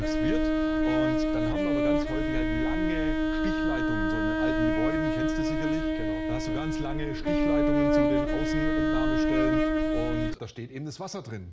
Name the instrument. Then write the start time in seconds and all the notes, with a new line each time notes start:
viola
0.00 D#4
1.53 D4
2.05 D#4
7.24 D4
8.26 D#4